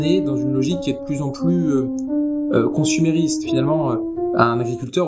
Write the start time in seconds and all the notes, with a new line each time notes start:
0.00 D4
0.70 C#4
1.39 C4
2.07 D4
2.74 D#4
3.46 E4
4.16 F4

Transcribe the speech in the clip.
est dans une logique qui est de plus en plus euh, euh, consumériste. Finalement, un agriculteur